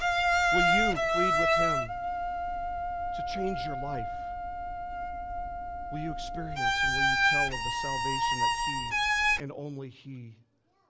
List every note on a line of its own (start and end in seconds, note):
0.00 0.94 F5
0.96 1.87 E5
1.87 6.56 F5
6.56 7.50 G5
7.51 8.91 A#5
8.91 9.37 G#5